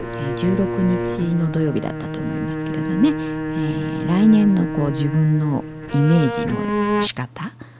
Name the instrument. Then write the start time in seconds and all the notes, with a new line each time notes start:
cello
0.00 A#2
1.20 D#3
5.89 A#3
6.50 G#3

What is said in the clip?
16日の土曜日だったと思いますけれどね、えー、来年のこう自分のイメージの仕方